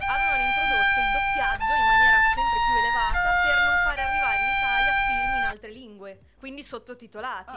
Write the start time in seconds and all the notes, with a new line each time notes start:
0.00 G5
1.60 A5
2.36 A#5
3.13 F5
3.96 G5